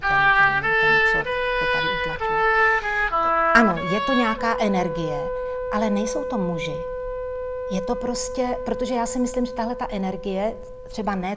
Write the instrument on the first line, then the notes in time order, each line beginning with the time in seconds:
oboe
0.02 G4
0.62 A4
1.25 B4
2.20 A4
2.82 G#4
3.11 E4
3.76 C#5
4.37 B4